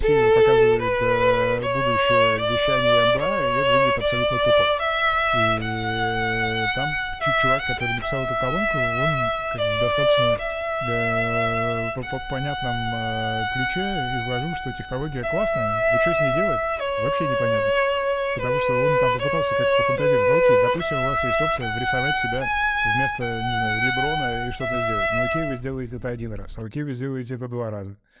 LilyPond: \new Staff \with { instrumentName = "violin" } { \time 4/4 \tempo 4 = 75 a'4 b'4 cis''4 d''4 | cis''4 d''4 e''4 fis''4~ | fis''4 e''8 fis''16 g''16 e''2 | d''4 e''2 fis''4~ |
fis''2. e''4~ | e''4 cis''2 b'4 | cis''4 b'4 e''4 fis''4 | gis''4 fis''4.~ fis''16 e''4~ e''16 | }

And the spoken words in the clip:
Сильвер показывает э, будущее вещание НБА», и это выглядит абсолютно тупо. И там чувак, который написал эту колонку, он как бы в достаточно э, по, по понятном э, ключе изложил, что технология классная, но что с ней делать, вообще непонятно потому что он там попытался как-то пофантазировать. Ну окей, допустим, у вас есть опция врисовать себя вместо, не знаю, Леброна и что-то сделать. Ну окей, вы сделаете это один раз, а окей, вы сделаете это два раза.